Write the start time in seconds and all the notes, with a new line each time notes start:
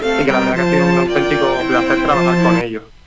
0.00 A3 C4 A4 F5
0.28 G3 A#4 G5
0.53 F3 F4 C5 A5
1.06 A#3 D5 G5
1.58 C4 E4 C5
2.11 F3 F4 A5
2.38 E4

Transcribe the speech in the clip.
y que la verdad que ha sido un auténtico placer trabajar con ellos